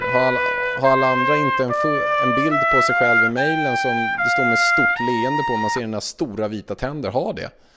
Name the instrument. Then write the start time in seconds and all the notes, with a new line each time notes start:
trumpet
0.00 B4
0.83 C5
1.69 D5
2.50 E5
2.88 F5
3.35 G5
4.17 F5
4.95 A#5